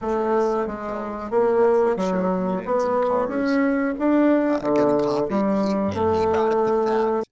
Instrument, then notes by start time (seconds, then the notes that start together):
bassoon
0.01 A3
0.66 G#3
1.30 A#3
1.96 F#3
2.65 B3
3.28 C#4
3.98 D4
4.61 D3
5.29 G3
5.94 A3